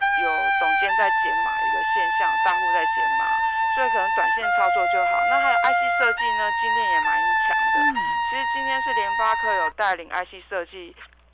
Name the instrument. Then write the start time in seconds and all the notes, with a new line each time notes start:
trumpet
0.00 G5
0.88 A5
4.42 F5
6.17 A#5
7.03 A5
7.94 A#5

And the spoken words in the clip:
有董监在减码一个现象，大户在减码，所以可能短线操作就好。那还有 IC 设计呢，今天也蛮强的。嗯、其实今天是联发科有带领 IC 设计